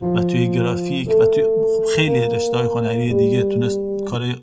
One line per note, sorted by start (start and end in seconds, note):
0.01 1.04 F3
1.06 2.05 A3
2.05 3.09 A#3
3.09 4.12 G3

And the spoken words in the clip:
و توی گرافیک و توی خیلی رشته هنری دیگه تونست کار